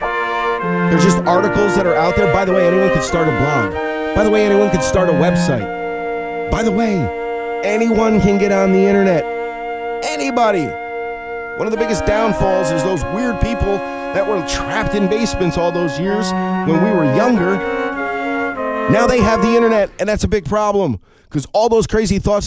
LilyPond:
<<
  \new Staff \with { instrumentName = "trumpet" } { \time 4/4 \tempo 4 = 97 d''4 c''4 ais'4 f''4 | dis''4 f''4 g''2 | gis''4 f''2.~ | f''1~ |
f''2. g''4 | gis''1~ | gis''2 ais''4 gis''4 | fis''4 f''4 dis''4 cis''4 | }
  \new Staff \with { instrumentName = "horn" } { \time 4/4 ais'4 a'4 f'4 d''4 | c''4 ais'2 c''4~ | c''4 ais'2.~ | ais'1~ |
ais'1 | c''4 cis''2.~ | cis''2. c''4 | ais'4 gis'8 ais'8 c''4 ais'4 | }
  \new Staff \with { instrumentName = "trombone" } { \time 4/4 f'4. c'8 d'4 ais'4 | g'4 f'4 dis'2~ | dis'4 d'2.~ | d'1~ |
d'2. dis'4~ | dis'4 f'2.~ | f'2 fis'4 dis'4 | cis'2 c'4 f'4 | }
  \new Staff \with { instrumentName = "cello" } { \time 4/4 ais4 f4 ais,4 ais4 | c'4 d'4 dis'4 c'4 | f4 ais2.~ | ais1~ |
ais2. dis'16 cis'8. | c'4 cis'2.~ | cis'2 fis4. gis8 | ais8 c'8 cis'4 a4 ais4 | }
>>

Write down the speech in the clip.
they're just articles that are out there. By the way, anyone can start a blog. By the way, anyone can start a website. By the way, anyone can get on the internet. Anybody. One of the biggest downfalls is those weird people that were trapped in basements all those years when we were younger. Now they have the internet, and that's a big problem because all those crazy thoughts